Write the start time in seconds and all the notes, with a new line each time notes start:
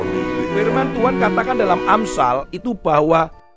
0.00 B2 D#4 F#4 B4
0.46 E3 C#4 G4
0.96 F#3 F#4 A#4
1.20 D#4
1.29 E4
1.42 B2 D#4 B4